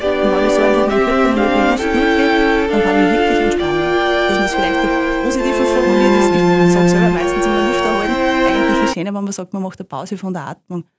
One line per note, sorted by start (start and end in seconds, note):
0.00 0.90 B3
0.00 0.88 D4
0.00 1.77 G4
0.00 0.89 D5
0.88 1.33 C4
0.88 1.81 C4
0.88 1.33 E5
1.34 1.79 D4
1.34 1.78 F5
1.77 2.69 C#4
1.77 2.68 E4
1.77 3.56 A4
1.77 2.68 G5
2.68 3.13 D4
2.68 3.58 D4
2.68 3.59 F5
3.14 4.48 F4
3.58 5.39 A#3
3.58 4.47 D5
3.58 5.38 G5
4.50 5.39 E4
4.50 7.18 C5
5.38 5.83 A3
5.38 8.03 F4
5.38 7.17 A5
5.85 6.30 G3
6.30 7.16 F3
7.16 8.05 A#3
7.16 8.07 C#5
7.16 8.93 G5
8.03 8.93 C4
8.03 8.92 E4
8.03 8.52 C5
8.52 8.93 A#4